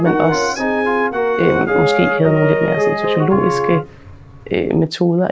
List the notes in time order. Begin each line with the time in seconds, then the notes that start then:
0.00 D#4 F#4 A#4 F#5
0.30 C#4 F4
0.55 C4 D#4 G#4 G#5
0.85 F4
1.11 A#3 F#4 A#4 F#5
1.39 C5
1.66 G#3 G#4 C#5 F5
2.23 F#3 A#4 D#5
2.75 G#3 G#4
3.01 C5
3.18 F#4
3.28 C#3 F4 G#4 C#5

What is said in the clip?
men også øhm, måske havde nogle lidt mere sådan, sociologiske øh, metoder